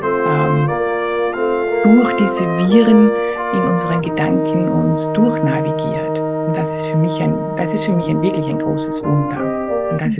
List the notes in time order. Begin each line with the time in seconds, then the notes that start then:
0.00 A3 C4 F4 C5
0.66 A#3 D5
1.33 A3 C4 F5
1.67 A#3
2.01 C4
2.36 D#5
2.66 A#3 D5
3.37 F4 A#4
4.02 D#3 D#4 G5
8.01 D#4
9.02 D4 F4
9.36 C4 G4 D#5
9.68 A#3 D5